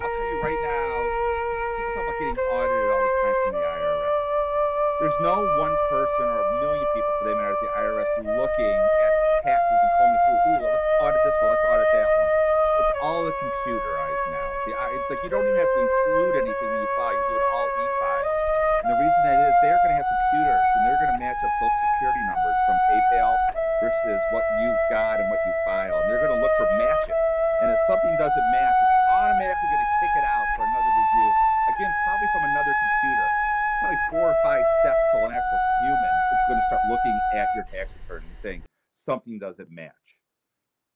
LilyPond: \new Staff \with { instrumentName = "flute" } { \time 4/4 \tempo 4 = 51 ais'2 c''4 d''4~ | d''2. dis''4 | f''4 dis''2 cis''4~ | cis''4 c''4 cis''4. dis''8 |
f''4 fis''4 gis''4 fis''4 | e''2 dis''4 e''4 | fis''4 gis''4 a''4 gis''4~ | gis''4 e''4 fis''2 | }